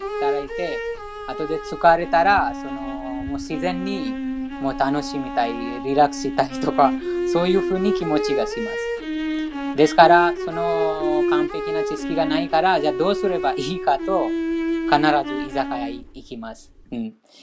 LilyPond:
\new Staff \with { instrumentName = "viola" } { \time 4/4 \tempo 4 = 120 gis'4 ais'4 gis'2 | cis'2. c'4~ | c'4 cis'2.~ | cis'4 c'4 f'4. fis'8 |
gis'4 ais'4 dis'4 cis'8 dis'8 | f'8. fis'16 gis'4 f'4 gis'4 | cis'4 fis'2. | e'2~ e'8 d'8 cis'4 | }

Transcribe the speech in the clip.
働いて、後で疲れたらそのもう自然にもう楽しみたい、リラックスしたいとか、そういうふうに気持ちがします。ですから、その完璧な知識がないから、じゃあどうすればいいかと、必ず居酒屋に行きます。うん、